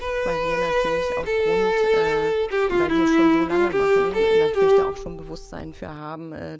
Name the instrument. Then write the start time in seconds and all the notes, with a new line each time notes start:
violin
0.00 B4
1.25 A4
2.50 G4
2.70 F4
2.89 E4
3.50 F4
3.71 G4
4.14 A4
4.54 G4